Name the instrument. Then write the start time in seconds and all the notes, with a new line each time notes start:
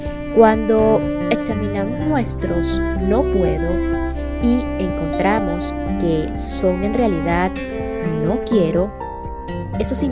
viola
0.00 D4
2.40 E4
2.98 F#4
3.56 E4
4.14 D4
6.49 C#4
7.70 A3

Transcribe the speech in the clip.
Cuando examinamos nuestros no puedo, y encontramos que son en realidad no quiero, eso